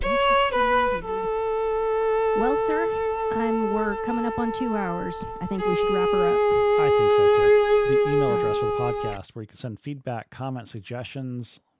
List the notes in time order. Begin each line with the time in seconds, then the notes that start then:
0.02 C#5
0.51 B4
1.01 A4
5.58 G#4